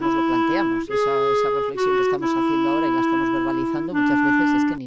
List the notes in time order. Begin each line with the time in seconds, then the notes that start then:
0.00 E4
0.87 G#4
1.74 F#4
2.18 E4
3.90 D4